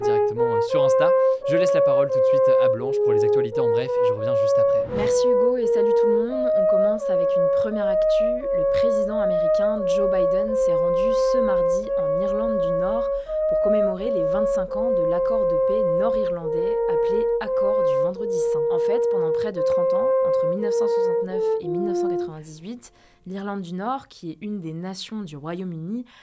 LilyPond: \new Staff \with { instrumentName = "horn" } { \time 4/4 \tempo 4 = 86 gis'8 ais'8 c''4 cis''4 c''4 | gis'4 ais'8 b'8 cis''4 b'4 | ais'4 dis''4 cis''4 dis''4 | cis''4 dis''4 cis''4 c''4~ |
c''4 cis''2 dis''4 | cis''4 c''2~ c''8 ais'8~ | ais'4 c''4 ais'2 | c''4. ais'4 a'8 f'4 | }